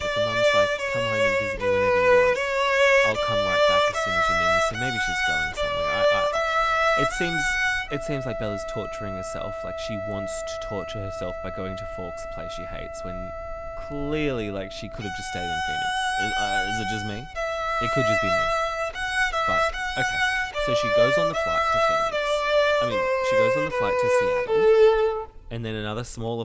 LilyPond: \new Staff \with { instrumentName = "violin" } { \time 4/4 \tempo 4 = 76 d''4 cis''4 b'4 cis''4 | d''4 e''4 fis''4 d''4 | e''4 fis''4 e''2~ | e''1~ |
e''2. fis''4~ | fis''2 e''2 | fis''8 e''8 fis''4 d''4 e''4 | d''4 c''4 b'4 a'4 | }